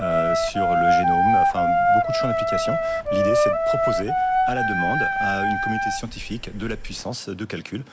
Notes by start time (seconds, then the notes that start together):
0.00 E5
0.53 F5
1.02 G5
1.54 F5
2.03 E5
3.05 D5
3.52 E5
4.05 F#5
4.54 G5